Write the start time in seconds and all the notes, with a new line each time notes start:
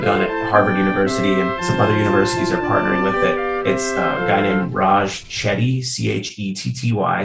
0.00 A3 F4 C5 F5
0.27 E4 A5
0.52 B3 D4 D5 G5
1.02 C4 G4 C5 E5
1.57 F3 F4 A5
2.07 F4
2.36 E4
2.59 D4 D5
2.88 C4
3.09 B3 G4 G5
3.37 F5
3.63 C4 C5 E5
4.15 F3 A4 F5